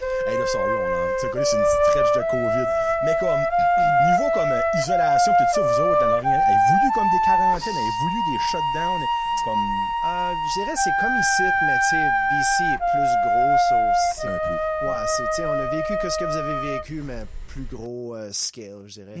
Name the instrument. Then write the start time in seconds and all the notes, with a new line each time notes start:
flute
0.00 C5
1.35 D5
2.18 E5
3.50 F5
4.17 E5
4.86 F5
5.53 D5
6.23 G5
6.88 A5
7.60 A#5
10.75 G5
12.79 F5
14.16 D#5